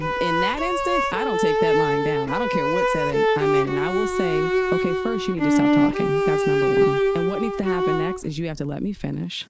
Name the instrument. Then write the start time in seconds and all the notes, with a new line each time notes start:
violin
0.00 B4
0.57 C#5
1.13 A4
2.27 B4
3.12 A4
3.39 G4
3.67 F#4
5.37 D4
5.93 G4
7.63 F#4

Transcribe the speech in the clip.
in that instance, I don't take that lying down. I don't care what setting I'm in. And I will say, okay, first you need to stop talking. That's number one. And what needs to happen next is you have to let me finish.